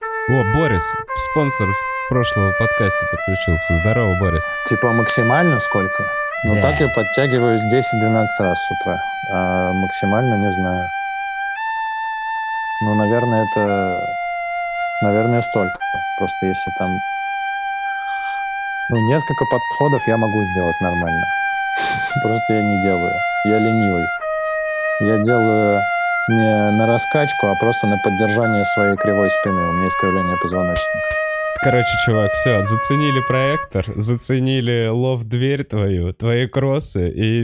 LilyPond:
\new Staff \with { instrumentName = "trumpet" } { \time 4/4 \tempo 4 = 57 a'4 c''4 d''4 e''4 | d''2 e''4 f''4 | g''2. a''4~ | a''4 f''2 g''4~ |
g''2 ais''4 gis''4 | g''4 f''2 dis''4 | f''4 g''2 f''8 dis''8 | cis''4 dis''4 f''8 dis''8 cis''4 | }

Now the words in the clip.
О, Борис, спонсор в прошлого подкасте подключился. Здорово, Борис. Типа максимально сколько? Ну, Да. так я подтягиваюсь 10-12 раз с утра. А максимально не знаю. Ну, наверное, это... Наверное, столько. Просто если там... Ну, несколько подходов я могу сделать нормально. Просто я не делаю. Я ленивый. Я делаю не на раскачку, а просто на поддержание своей кривой спины. У меня искривление позвоночника. Короче, чувак, все, заценили проектор, заценили лофт-дверь твою, твои кроссы и...